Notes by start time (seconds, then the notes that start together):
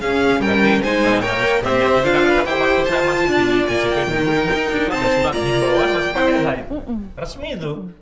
0.00 C#4 G#4 F5
0.39 G3 A#4 G5
0.82 G#3 D#4 C5 G#5
1.20 A#3 A#4 C#5 G5
1.62 C4 G4 C5 E5
2.03 D4 F4 F5
2.27 B4
2.45 E4 G4 C5 G5
2.85 F4 A5
3.27 D4 D5
3.67 A#3 G#5
3.90 G5
4.07 D#3 D#4 A#4
4.54 D#4
4.70 D4
4.90 C4 C5 A5
5.31 A#3 F4 D5 A#5
5.73 G5
6.13 C4 E4 C5
6.33 A#4